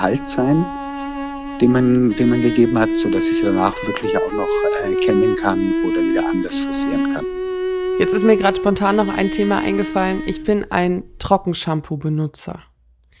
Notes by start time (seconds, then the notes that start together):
0.00 C#4
2.10 D#4
2.63 E4
3.72 B4
4.03 A4
4.29 G#4
4.82 F#4
5.37 E4
6.49 C#4
7.17 F#4
8.83 D#4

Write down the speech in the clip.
Halt sein, den man, den man gegeben hat, so dass ich sie danach wirklich auch noch äh, kämmen kann oder wieder anders frisieren kann. Jetzt ist mir gerade spontan noch ein Thema eingefallen. Ich bin ein Trockenshampoo-Benutzer.